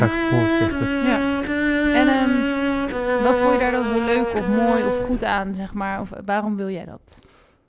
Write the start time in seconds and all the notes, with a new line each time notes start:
0.00 E4
0.70 C#4
1.46 D4
2.15 C#4
2.91 B3
3.63 A#3
4.39 B3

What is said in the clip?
ga ik voor vechten. Ja. En ehm, wat vond je daar dan zo leuk of mooi of goed aan, zeg maar? Of waarom wil jij dat?